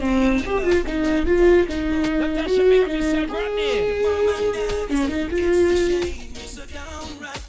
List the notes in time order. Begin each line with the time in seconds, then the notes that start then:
0.00 C4
0.45 G4
0.63 F4
0.86 D#4
1.25 F4
1.68 D#4
2.45 F#4
2.86 D#4
3.28 G#4
4.89 C#4
5.08 D#4
5.30 F4